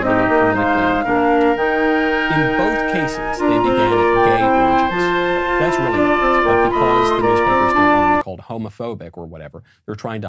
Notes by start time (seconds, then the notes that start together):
0.00 C4 D#4 G4 D#5
0.28 A#3
0.53 G#3 C5 F5
1.04 A#3 D4 A#4
1.55 D#3 D#4 G5
2.62 D#4
3.12 G#5
3.36 D4 F4 A#5
3.63 C4 C5
3.88 A#3 D5
4.15 G5
4.38 C4 E4 C5
4.89 F3 F4 A5
5.41 F4
5.65 E4
5.92 D4 D5
6.20 C4
6.43 A#3 G5
6.70 A3 D#5 B5
7.09 C6
7.20 A#3 D5 A#5
7.47 C4
7.73 D4 A5